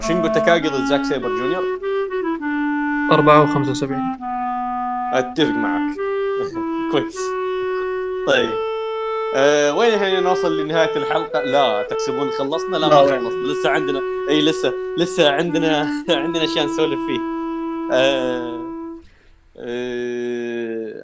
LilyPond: \new Staff \with { instrumentName = "clarinet" } { \time 4/4 \tempo 4 = 101 a4 cis'4 fis'4 g'8 fis'16 e'16 | d'2~ d'8 c'8 b4~ | b4 d'4 g'4 e'4 | fis'2 a'2~ |
a'4 g'4 a'4 b'4 | a'4 fis'2.~ | fis'2 d'4 e'4~ | e'1 | }